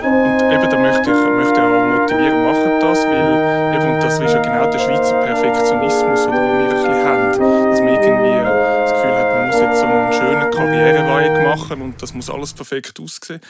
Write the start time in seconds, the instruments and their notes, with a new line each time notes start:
0.00 tuba C4, trombone D#4, horn C5, trumpet G#5
1.04 tuba D4, trombone F4, horn A#4, trumpet F5
2.08 tuba D#4, trombone D#4, trumpet G5
3.18 tuba D#3
4.23 tuba A#3, trumpet F5
4.77 horn C5
5.27 trombone D4, horn A#4
5.78 horn G#4
6.30 tuba B3, horn G4, trumpet G5
6.83 trumpet F5
7.38 tuba C4, trombone D#4, trumpet D#5
7.91 tuba G3
8.43 tuba G#3, horn C5, trumpet F5
9.48 tuba A#3, trombone D4, horn A#4
10.51 tuba D#3, trombone A#3, trumpet G5